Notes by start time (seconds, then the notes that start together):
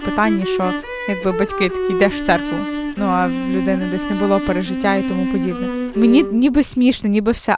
0.00 D4
0.23 E4
0.40 F#4
0.62 D4
0.82 B4
1.29 A4
1.48 G4
1.69 F#4
2.10 D4
2.96 C4
3.80 D4
4.65 C4
5.49 B3
5.94 G3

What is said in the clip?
питанні, що якби батьки такі йдеш в церкву. Ну а в людини десь не було пережиття і тому подібне. Мені ніби смішно, ніби все,